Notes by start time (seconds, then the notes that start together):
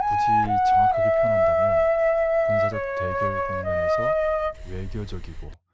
0.00 G#5
0.47 F#5
0.92 E5
2.71 C#5
3.63 D#5